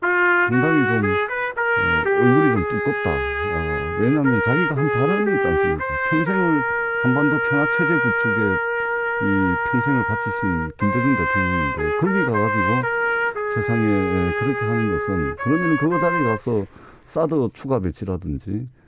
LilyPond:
\new Staff \with { instrumentName = "trumpet" } { \time 4/4 \tempo 4 = 117 f'4 fis'4 gis'8 b'8 ais'4 | g'4 gis'2.~ | gis'16 ais'4 gis'4 g'4 c''8.~ | c''16 ais'2.~ ais'8.~ |
ais'1~ | ais'4 c''2 gis'8 ais'8 | c''4 ais'4 gis'2~ | gis'2 cis''4 c''4 | }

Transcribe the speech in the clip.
상당히 좀 어, 얼굴이 좀 두껍다. 어, 왜냐하면 자기가 한 발언이 있지 않습니까? 평생을 한반도 평화 체제 구축에 이 평생을 바치신 김대중 대통령인데 거기 가가지고 세상에 그렇게 하는 것은 그러면은 그 자리에 가서 사드 추가 배치라든지